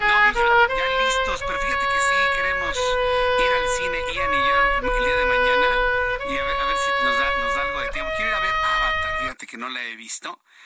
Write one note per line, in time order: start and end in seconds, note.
0.00 0.33 G#4
0.34 0.68 A#4
0.68 1.37 C5
1.40 2.75 C#5
2.75 4.13 B4
4.15 4.82 C#5
4.82 6.19 B4
6.19 7.91 C#5
7.93 9.31 D#5